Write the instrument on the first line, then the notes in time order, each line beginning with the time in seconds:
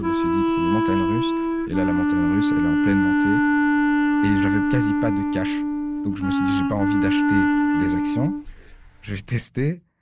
clarinet
0.00 E4
1.69 D4
6.18 C#4
6.74 D4